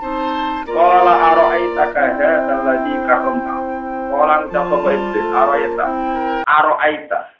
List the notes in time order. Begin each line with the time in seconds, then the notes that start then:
0.00 C4 D#4 C5 A5
0.65 A#3 F4 D5 A#5
1.94 C4 E4 C5 G5
4.48 F3 F4 A5
4.82 G3
5.16 A3
5.51 A#3
5.81 C4 E4 G5
6.13 A#4